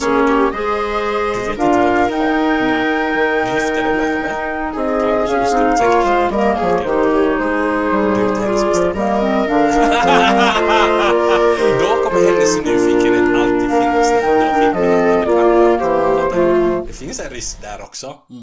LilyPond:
<<
  \new Staff \with { instrumentName = "flute" } { \time 4/4 \tempo 4 = 114 cis''4 dis''2 f''4 | g''1~ | g''4 dis''4 f''2 | dis''8 cis''8 c''8 cis''8 c''2 |
d''4 dis''4 f''2 | dis''4 d''4 c''2 | ais'2 f''4 g''4 | dis''4 d''4 c''2 | }
  \new Staff \with { instrumentName = "viola" } { \time 4/4 gis'8 g'8 c''2 ais'4~ | ais'1~ | ais'4 gis'2 cis''8 c''8 | ais'8 gis'8 g'4 gis'2~ |
gis'4 ais'2 a'8 ais'8 | c''4 ais'2 a'4 | f'2 ais'2 | a'4 f'4 g'4 f'4 | }
  \new Staff \with { instrumentName = "clarinet" } { \time 4/4 cis'4 gis'2 f'4 | dis'1~ | dis'2 cis'8 dis'8 f'4 | ais4 dis'2. |
f'4 ais8 c'8 d'4 c'4 | f'2 g'4 f'8 dis'8 | d'2. dis'8 d'8 | c'4 ais2 a4 | }
  \new Staff \with { instrumentName = "bassoon" } { \time 4/4 ais4 gis2 d'4 | dis'2 dis2 | dis'4 c'4 cis'8 c'8 ais8 gis8 | g8 f8 dis4 gis4 g4~ |
g8 f8 g4 d8 dis8 f8 g8 | a4 ais4 dis4 f4 | ais,2 ais4 dis4 | f4 ais4 e4 f4 | }
>>